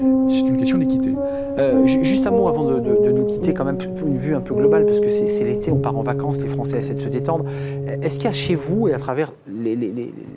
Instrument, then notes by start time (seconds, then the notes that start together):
tuba
0.00 C4
1.13 C#4
1.71 C4
2.28 A#3
2.83 G#3
3.41 F#3
4.50 G#3
5.68 C#3